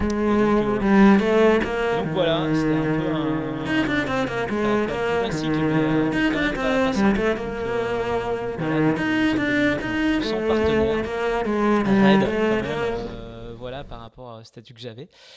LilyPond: \new Staff \with { instrumentName = "cello" } { \time 4/4 \tempo 4 = 147 gis2 g4 a4 | ais4 dis2.~ | dis4 dis'8 d'8 c'8 ais8 gis4 | ais4 dis2 dis'8 d'8 |
c'4 g8 a8 ais2~ | ais4 dis4 dis'4 d'4 | dis'4 a2 ais4 | gis4 g4 a4 ais4 | }